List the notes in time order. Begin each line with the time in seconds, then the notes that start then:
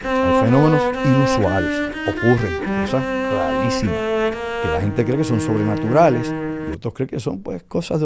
0.03 C4
0.47 B3
0.94 C4
1.44 D4
1.92 D#4
2.16 F4
2.38 G4
2.65 G3
2.87 C4
3.85 A3
4.32 A#3
4.81 D#3